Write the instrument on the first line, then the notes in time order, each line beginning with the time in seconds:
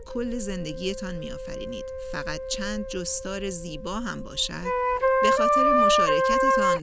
flute
0.00 C5
4.63 B4
5.01 C5
5.36 D5
6.06 C5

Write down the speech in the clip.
کل زندگیتان میآفرینید فقط چند جستار زیبا هم باشد به خاطر مشارکتتان